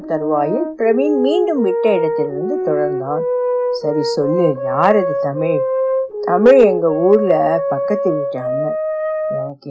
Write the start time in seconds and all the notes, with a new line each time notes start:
0.00 D#4
0.80 G#4
1.54 A#4
2.29 F#4
3.06 B4
3.80 A#4
4.19 C5
4.55 C#5
5.33 C5
6.10 G#4
6.84 C#5
8.35 D#5